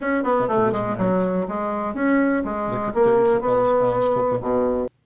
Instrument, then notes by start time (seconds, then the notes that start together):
bassoon
0.00 C#4
0.23 B3
0.48 A3
0.72 G#3
0.98 F#3
1.48 G#3
1.94 C#4
2.44 G#3
2.94 A#3
3.40 B3
4.41 B2